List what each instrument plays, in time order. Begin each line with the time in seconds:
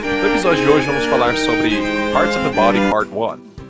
0.00 cello A#3, viola D4, violin A#4 G5
0.42 cello C4, viola D#4, violin G#4 G#5
0.85 viola A#3, cello D4, violin A#4
1.26 viola D#4, cello D#4, violin G5
1.70 cello G#3, violin C5 G#5
1.81 violin G5
2.11 viola D4, violin F5
2.34 viola C4
2.52 cello G3, viola D4, violin B4 G5
2.75 violin F5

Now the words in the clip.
No episódio de hoje vamos falar sobre Parts of the Body Part 1,